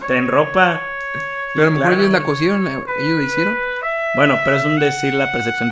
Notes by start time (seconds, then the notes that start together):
0.01 C#5
2.87 B4
3.81 E5
4.77 F#5